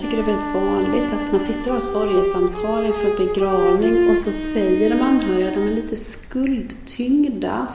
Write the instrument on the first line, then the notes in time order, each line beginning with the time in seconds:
viola
0.00 D4
1.68 G4
2.53 G#4
3.38 G4
3.80 F4
4.24 D#4